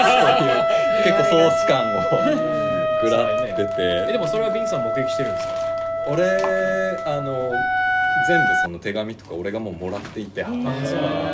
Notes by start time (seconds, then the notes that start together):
0.00 E5
2.32 D#5
3.47 E5
7.51 F#5